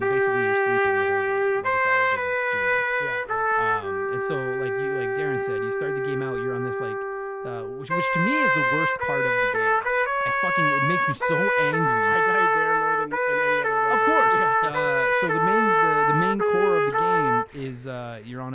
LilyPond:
\new Staff \with { instrumentName = "trumpet" } { \time 4/4 \tempo 4 = 110 g'2. c''4 | b'2 a'4 g'4~ | g'1~ | g'2~ g'8 c''4.~ |
c''8 b'4 a'8 b'8 cis''4.~ | cis''8 b'4 a'2~ a'8 | b'4 a'2 b'4 | a'2 gis'4 a'4 | }